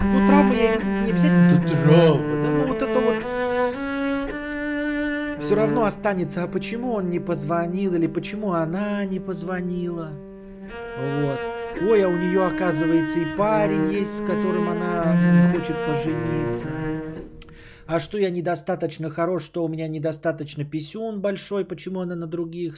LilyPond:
\new Staff \with { instrumentName = "cello" } { \time 4/4 \tempo 4 = 112 g4 a8 g8 f4 e4 | d4 a4 b4 cis'4 | d'2 d4 g4~ | g1~ |
g1 | ais2 dis'2~ | dis'4 dis4 gis2 | f4 ais4 ais,4 dis4 | }